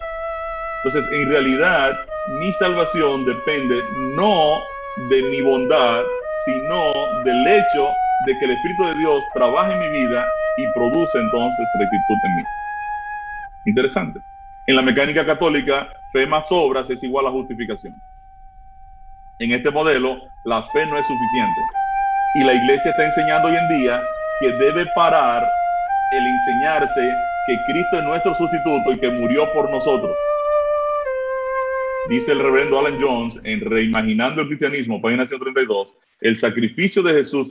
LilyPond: \new Staff \with { instrumentName = "flute" } { \time 4/4 \tempo 4 = 58 e''2 dis''4 cis''4~ | cis''4 b'4 dis''4 f''8 fis''8 | gis''4 dis''2 f''8 g''8 | gis''4 g''2.~ |
g''1 | a''4 g''4 f''4 dis''4 | f''4 g''4 f''2 | dis''4 d''4 c''4 ais'4 | }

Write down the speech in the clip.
Entonces, en realidad, mi salvación depende no de mi bondad, sino del hecho de que el Espíritu de Dios trabaja en mi vida y produce entonces rectitud en mí. Interesante. En la mecánica católica, fe más obras es igual a justificación. En este modelo, la fe no es suficiente. Y la iglesia está enseñando hoy en día que debe parar el enseñarse que Cristo es nuestro sustituto y que murió por nosotros. Dice el reverendo Alan Jones en Reimaginando el Cristianismo, página 132, el sacrificio de Jesús